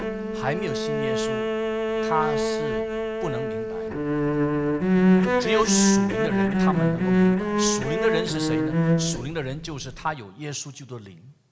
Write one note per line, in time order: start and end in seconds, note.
0.00 3.91 A3
3.93 4.80 D3
4.80 5.24 F#3
5.24 5.43 B3
5.43 5.64 A3
5.66 6.09 G3
6.11 6.30 A3
6.30 6.51 G3
6.52 6.74 F#3
6.74 6.95 E3
7.00 7.38 F#3
7.38 7.81 G#3
7.83 8.27 A3
8.29 8.70 D#3
8.70 9.14 E3